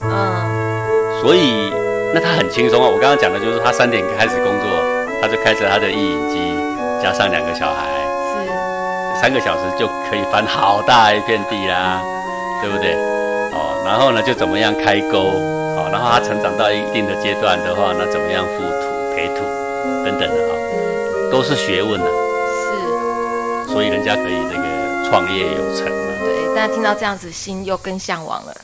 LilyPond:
<<
  \new Staff \with { instrumentName = "trumpet" } { \time 4/4 \tempo 4 = 71 cis''4. d''8 e''4 cis''4~ | cis''4 d''4 e''4 fis''4 | gis''2 a''4 gis''4~ | gis''2 ais''4 gis''4 |
ais''4 g''2 gis''4~ | gis''4 dis''4 f''2~ | f''4 dis''4 f''4 cis''4 | dis''4 f''4 dis''2 | }
  \new Staff \with { instrumentName = "horn" } { \time 4/4 a'2 b'4 a'4 | cis''4 b'4 a'2 | d''4 cis''2.~ | cis''2. b'4 |
cis''4 ais'2 c''4~ | c''2 cis''2~ | cis''2 c''4 ais'4 | gis'8 fis'8 f'4 ais'4 c''4 | }
  \new Staff \with { instrumentName = "trombone" } { \time 4/4 e'2.~ e'8 fis'8 | g'4 fis'4 e'4 fis'4~ | fis'4 f'4 fis'4 f'4~ | f'2 fis'8 f'8 dis'4 |
e'4 dis'2.~ | dis'4 gis'2. | ais'2 f'2 | dis'4 cis'2 c'4 | }
  \new Staff \with { instrumentName = "tuba" } { \time 4/4 a,4 a4 gis4 a4 | ais4 b4 cis'4 d'4 | b4 cis'4 fis4 cis'4~ | cis'2 fis4 gis4 |
cis'4 dis'4 dis4 gis4~ | gis2 cis'4. c'8 | ais8 gis8 g4 a4 ais4 | c'4 cis'4 g4 a4 | }
>>